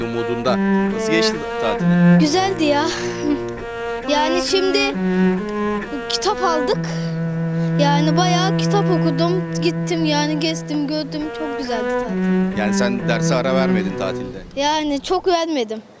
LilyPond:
\new Staff \with { instrumentName = "cello" } { \time 4/4 \tempo 4 = 134 ais4 g4 a4 ais4 | f4 ais,2. | ais4 c'4 cis'4 fis4 | gis4 ais4 b4 e4~ |
e1~ | e1~ | e4 ais4 b4 fis4 | g4 e4 fis4 b,4 | }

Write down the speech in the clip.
umudunda. Nasıl geçti tatilin? Güzeldi ya. Yani şimdi kitap aldık. Yani bayağı kitap okudum. Gittim yani gezdim gördüm. Çok güzeldi tatil. Yani sen derse ara vermedin tatilde. Yani çok vermedim.